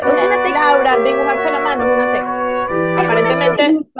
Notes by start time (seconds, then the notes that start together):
0.01 B3 F#4 B4 D5
0.88 A#3 G4 C#5 E5
1.36 F#4
1.78 B3 B4 D5
2.24 C#5
2.68 E3 G4 D5
3.11 E4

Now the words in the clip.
Es Eh, una. Laura, dibujarse la mano es una técnica. Aparentemente,